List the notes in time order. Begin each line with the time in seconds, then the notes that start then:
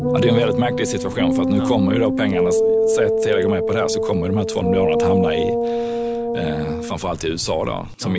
0.00 B3
1.17 C4
2.30 A3
4.62 A#3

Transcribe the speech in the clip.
Ja, det är en väldigt märklig situation för att nu ja. kommer ju då pengarna, säg att Telia går med på det här, så kommer de här 12 miljarderna att hamna i eh, framförallt i USA då, som ja.